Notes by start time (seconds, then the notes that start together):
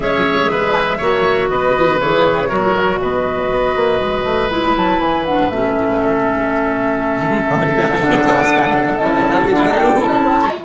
0.00 C#4 G#4 C#5 E5
0.48 G#3 B4
0.97 A#3 F#4 C#5
1.49 B3 B4 D#5
1.98 E3 G#4 C#5
2.48 F#3 F#4 A#4
3.00 B2 B4 D#5
3.50 B3
3.75 A#3
3.99 G#3
4.24 A3
4.49 G#3 E4 B5
4.76 F#3 A5
4.98 E3 G#5
5.25 D4 F#5
5.50 A3 C#4 E5
6.02 A4
7.99 D4 F#5
8.97 C#4 E4 A5
9.49 D4 F#5
9.75 G5
9.96 C#4 E4 A5